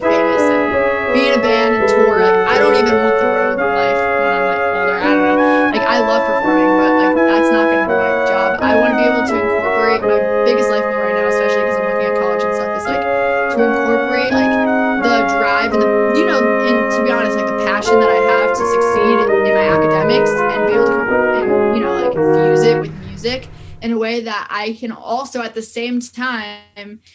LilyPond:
<<
  \new Staff \with { instrumentName = "trumpet" } { \time 4/4 \tempo 4 = 84 e''2. fis''4~ | fis''4 f''2 fis''8 gis''8 | a''2 gis''4 fis''4 | gis''8 fis''8 e''4 dis''2~ |
dis''2 f''4 fis''4 | gis''8 fis''8 f''4 dis''2~ | dis''4 f''4 cis''4 dis''8 cis''8 | b'4 ais'4 gis'4 fis'4 | }
  \new Staff \with { instrumentName = "horn" } { \time 4/4 b'4 cis''4. b'8 a'8 b'8 | cis''2. b'4 | cis''4 b'2 cis''4 | dis''4 gis'8 ais'8 c''2~ |
c''2 cis''2 | gis'1~ | gis'4 c''4 ais'2~ | ais'8 gis'4 fis'4 f'8 fis'4 | }
  \new Staff \with { instrumentName = "trombone" } { \time 4/4 gis'2 a'2~ | a'4 gis'2 fis'4 | e'4 fis'4 e'2 | dis'4 e'8 fis'8 gis'2~ |
gis'2. cis'4 | dis'4 cis'4 c'2~ | c'4 f'2 dis'4~ | dis'8 f'16 dis'16 cis'8 dis'8 gis8 cis'16 b16 ais4 | }
  \new Staff \with { instrumentName = "tuba" } { \time 4/4 e'8 d'8 cis'8 b8 a8 gis8 fis8 gis8 | a8 b8 cis'2 d'4 | cis'4 dis'4 e'4 ais4 | c'4 cis'4 gis2~ |
gis2 cis'4 ais4 | c'4 cis'4 gis2~ | gis4 a4 ais8 gis8 g8 dis8 | gis4 ais8 b8 cis'4 dis4 | }
>>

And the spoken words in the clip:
famous and be in a band and tour. Like i don't even want the road life when i'm like older. I don't know. Like i love performing but like that's not going to be my job. I want to be able to incorporate my biggest life goal right now especially because i'm looking at college and stuff is like to incorporate like the drive and the you know and to be honest like the passion that i have to succeed in my academics and be able to com- and you know like fuse it with music in a way that i can also at the same time